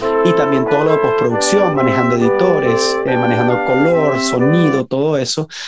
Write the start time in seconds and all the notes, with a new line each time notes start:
0.00 A3 C4 E4 A4
0.65 D4 B4
0.85 E4 A4 C5
1.29 B3 D4 G4 D5
1.75 C4 E5
2.19 G3 B3 D5
2.62 A3 C4
3.06 B3 D4 G5
3.50 F5
3.91 C4 E5
4.37 G3 B3 D5
4.61 F4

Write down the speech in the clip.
y también todo lo de postproducción, manejando editores, eh, manejando color, sonido, todo eso